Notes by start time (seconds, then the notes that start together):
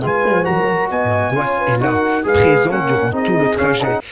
0.00 G#3 F4 B4 G#5
0.44 F#3 F#4 A#4 A#5
0.90 B3 D#5 G#5
1.34 C#4 F4 C#5
1.58 B4
1.79 D#4 F#4 A#4 F#5
2.23 G#3 G#4 B4 F5
2.68 A#3 C#4 A#4 F#5
3.11 C4 D#4 G#4 D#5
3.55 C#4 F5
3.82 D#4 F#5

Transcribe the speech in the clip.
a peur, oui. L'angoisse est là, présente durant tout le trajet.